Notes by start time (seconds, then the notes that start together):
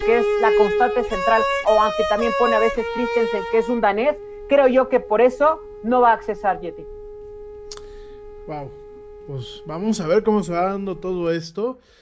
0.00 G#4
1.09 C#5
1.67 D#5
2.20 C#5
2.78 A#4
3.86 G#4